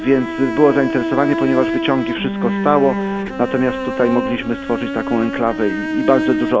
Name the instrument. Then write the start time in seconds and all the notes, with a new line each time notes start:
cello
0.00 E4
2.17 G3
3.29 C4
4.39 C#4
5.47 D#4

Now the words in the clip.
więc było zainteresowanie, ponieważ wyciągi wszystko stało, natomiast tutaj mogliśmy stworzyć taką enklawę i, i bardzo dużo